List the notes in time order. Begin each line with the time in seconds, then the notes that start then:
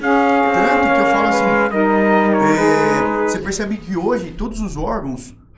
0.00 C#4 G#4 F5
0.46 C4
0.85 A#3 C#5
1.29 G#3 B4
1.70 G3 D#4 A#4 D#5
2.32 C#5
2.55 G#3 G#4 B4